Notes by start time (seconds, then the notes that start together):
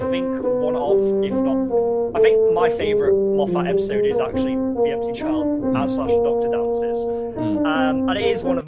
0.00 C4
0.43 B3
0.87 G3
1.30 C4
1.69 A#3
2.15 A3
2.57 A#3
2.81 G#3
3.03 G3
3.46 F3
3.67 G3
3.88 G#3
4.10 A#3
4.33 C4
4.75 A#3
5.20 D#4
5.38 D4
5.61 C4
6.05 A#3
7.36 D#4
7.54 D4
7.74 C4
8.20 A#3
8.43 C4